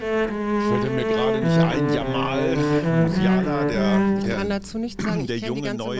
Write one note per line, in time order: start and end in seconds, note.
0.00 0.29 A3
0.29 0.86 G#3
0.86 1.42 A3
1.42 1.70 E3
1.74 2.00 D3
2.00 2.54 C3
2.54 2.82 D3
2.82 3.11 E3
3.15 3.44 F#3
3.44 3.73 D3
3.73 4.30 G3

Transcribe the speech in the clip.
es fällt ja mir gerade nicht ein, Jamal Musiala, der, Ich der kann dazu nichts sagen, ich der die junge ganze neue.